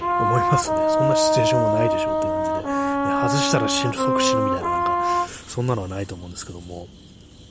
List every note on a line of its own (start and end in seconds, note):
0.00 0.65 F4
0.65 2.63 D#4
2.63 3.95 C#4
3.95 4.61 C4
4.62 5.28 F4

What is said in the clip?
思いますね。そんなシチュエーションもないでしょうっていう感じで、ね、外したら死ぬ、即死ぬみたいななんか、そんなのはないと思うんですけども、